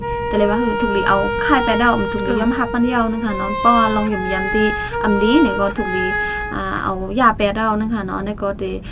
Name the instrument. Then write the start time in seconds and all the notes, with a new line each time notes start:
oboe
0.00 A#4
3.28 C5
4.09 G#4
4.91 A#4
5.76 G#4